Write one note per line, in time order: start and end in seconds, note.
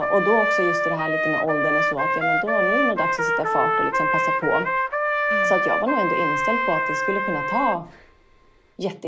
0.00 0.97 D5
0.97 1.46 D#5
1.47 1.96 D5
1.97 2.20 C5
2.20 2.44 F5
2.46 2.95 D5
2.96 3.18 C5
3.18 3.42 A#4
3.43 3.92 A4
3.92 4.41 C5
4.42 4.65 A#4
4.65 4.89 C5
4.91 5.86 D5
5.86 7.82 C5